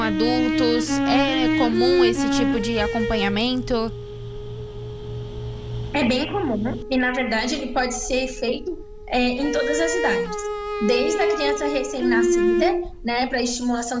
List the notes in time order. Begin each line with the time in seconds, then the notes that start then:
0.00 D#4
0.87 C#4
1.27 D#4
1.72 F4
2.15 C#4
2.56 A#4
3.41 G#4
9.41 A#4
10.25 G#4
12.00 F4